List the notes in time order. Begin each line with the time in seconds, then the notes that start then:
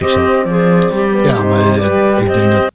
0.00 C4 G4 D#5
0.44 F3 G#4 D5
0.91 G3 G4
1.11 B3
1.35 C3 D#4 C5
1.77 G3 G4 B4 D5
2.26 C4 C5 D#5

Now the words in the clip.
ik zelf. Ja, maar eh, ik denk dat